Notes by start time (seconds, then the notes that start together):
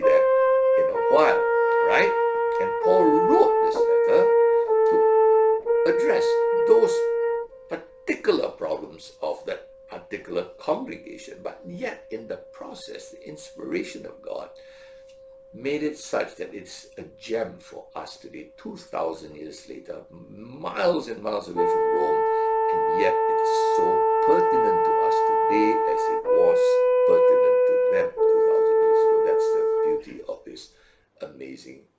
0.01 C5
0.94 A#4
2.81 A4
3.76 A#4
4.66 A4
5.65 A#4
7.49 C5
21.55 A4
26.25 B4
28.16 A4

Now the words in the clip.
that in a while, right? And Paul wrote this letter to address those particular problems of that particular congregation, but yet in the process, the inspiration of God made it such that it's a gem for us today, 2,000 years later, miles and miles away from Rome, and yet it is so pertinent to us today as it was pertinent to them 2,000 years ago. That's the beauty of this amazing